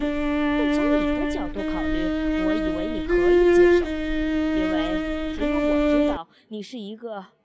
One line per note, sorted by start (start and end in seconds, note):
0.00 1.53 D4
1.57 3.08 D#4
3.08 3.83 F4
3.83 5.37 D#4
5.39 6.16 D4